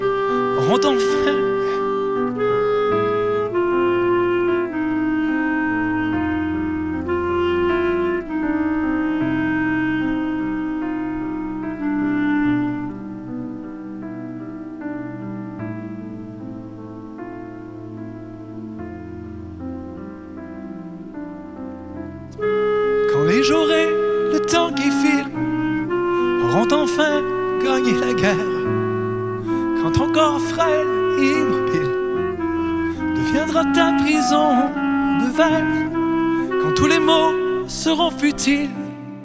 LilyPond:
\new Staff \with { instrumentName = "clarinet" } { \time 4/4 \tempo 4 = 51 g'2 gis'4 f'4 | dis'2 f'4 dis'4~ | dis'2 d'4 dis'4~ | dis'1~ |
dis'2. gis'4~ | gis'4 cis'8 dis'8 f'4 fis'4~ | fis'4 e'4 fis'4. e'8 | dis'8 cis'8 b8 cis'8 dis'8 e'8 fis'4 | }